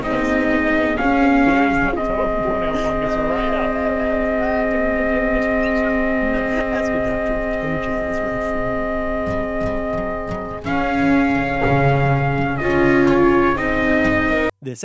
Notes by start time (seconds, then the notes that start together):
0.00 C4 D#4 G#4 D#5
0.96 C#4 F5
1.94 G#3 C4 D#5
10.63 C#4 F5
11.65 C#3
12.57 C#4 F4 D#5
13.09 C#5
13.55 C4 D#4 D#5
14.29 A#4